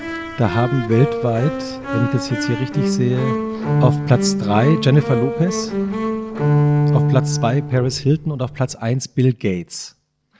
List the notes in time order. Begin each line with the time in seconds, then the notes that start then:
0.00 E4
0.44 F4
0.90 A#3
1.37 C4
1.83 C#4
2.30 D4
2.72 G3
3.18 A3
3.64 D3
4.11 G3
4.55 A3
5.01 A#3
5.46 A3
5.69 G3
5.91 A3
6.38 D3